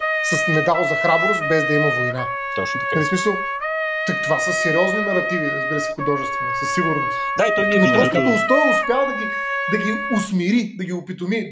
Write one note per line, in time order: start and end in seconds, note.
0.00 0.71 D#5
0.73 1.41 E5
1.41 2.13 D#5
2.17 3.60 C#5
3.60 5.95 D#5
5.98 7.40 C#5
7.40 8.12 D#5
8.14 8.47 E5
8.47 8.83 D#5
8.83 10.27 C#5